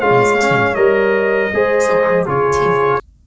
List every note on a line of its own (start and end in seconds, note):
0.00 0.75 G#3
0.00 0.38 F4
0.00 1.50 C#5
0.00 0.74 F5
0.40 0.75 C#4
0.74 1.51 G3
0.74 1.50 A#4
0.74 2.24 D#5
1.53 2.27 G#3
1.53 2.26 G#4
1.53 2.25 C5
2.25 3.00 C#3
2.25 3.00 F4
2.25 3.00 G#4
2.25 3.00 C#5